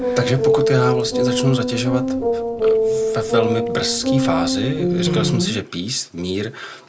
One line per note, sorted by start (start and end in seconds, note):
0.00 0.37 B3
0.38 1.11 A3
1.11 1.84 B3
1.84 2.21 C4
2.21 2.58 A#3
2.58 3.29 A3
3.29 4.02 A#3
4.03 4.77 C4
4.78 5.49 F3